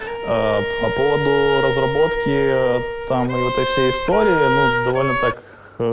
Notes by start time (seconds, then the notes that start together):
0.00 A#4
3.28 C5
4.11 A#4
4.94 C#5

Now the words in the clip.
По поводу разработки там и этой всей истории, ну, довольно так